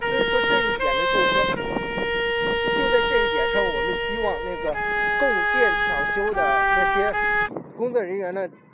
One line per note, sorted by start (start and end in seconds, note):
0.01 0.79 A#4
0.79 1.55 C5
1.55 4.71 A#4
4.73 6.31 G#4
6.33 7.12 G4
7.12 7.49 G#4